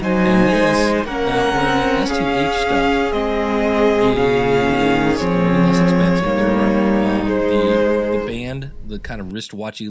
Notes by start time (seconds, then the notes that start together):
0.00 F#3 D#4 C5 G#5
0.53 G#3
1.05 A#3 C#4 A#4 F#5
1.55 C4
2.07 C#4 G#4 F5
3.11 G#3 C4 D#5
4.14 C#3 C#4 F5
4.68 D#3
5.16 F3 C4 C#5
6.24 G3 A#3 D#4
7.25 G#3 C5